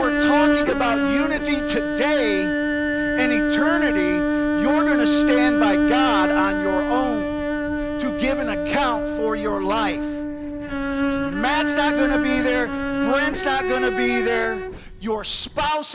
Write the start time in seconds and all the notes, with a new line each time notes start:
0.00 D4
0.68 C#4
1.38 D4
10.68 C#4
11.32 D4
12.66 C#4
13.34 F#4